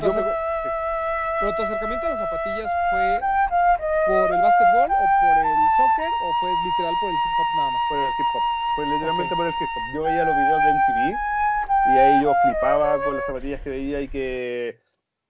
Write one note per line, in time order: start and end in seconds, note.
0.00 2.63 E5
2.63 3.19 F5
3.20 3.48 G5
3.50 3.78 F5
3.78 4.30 D#5
4.30 4.86 F5
4.88 5.43 G5
5.43 5.98 A5
5.98 10.01 A#5
10.03 11.09 G5
11.09 11.65 G#5
11.68 12.23 G5
12.24 12.51 F5
12.51 12.79 D#5
12.81 13.37 C#5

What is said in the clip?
Yo me sí. pero tu acercamiento a las zapatillas fue por el básquetbol o por el soccer o fue literal por el hip hop nada más. por el hip hop. Fue literalmente Ok. por el hip hop. Yo veía los videos de MTV y ahí yo flipaba con las zapatillas que veía y que